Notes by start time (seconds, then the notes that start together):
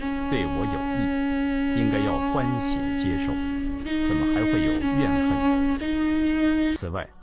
0.00 C#4
3.85 D#4
4.81 C#4
5.81 D#4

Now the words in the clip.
对我有益。应该要欢喜的接受，怎么还会有怨恨呢？此外，